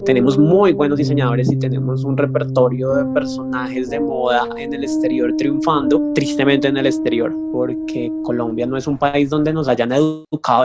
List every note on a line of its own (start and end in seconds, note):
0.00 0.95 G3
0.95 2.88 C3
2.89 3.86 C4
3.89 4.82 A#3
4.82 5.79 D#4
5.82 6.75 D4
6.75 8.69 D#4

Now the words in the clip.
Tenemos muy buenos diseñadores y tenemos un repertorio de personajes de moda en el exterior triunfando, tristemente en el exterior, porque Colombia no es un país donde nos hayan educado